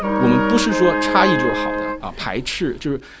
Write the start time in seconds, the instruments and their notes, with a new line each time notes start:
0.00 bassoon G3, clarinet D#4, oboe A#4, flute C#5
0.65 bassoon G#3, oboe G#4, flute C5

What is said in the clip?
我们不是说差异就是好的啊，排斥就是